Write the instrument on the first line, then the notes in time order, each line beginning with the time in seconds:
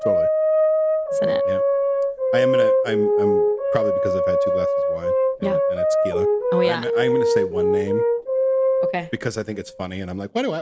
horn
0.00 D#5
1.06 C#5
2.17 C5
2.86 G#4
3.57 C#5
5.01 C5
5.40 C#5
5.75 D#5
6.11 G#4
6.41 B4
6.82 A#4
7.50 G#4
7.86 A#4
8.25 C5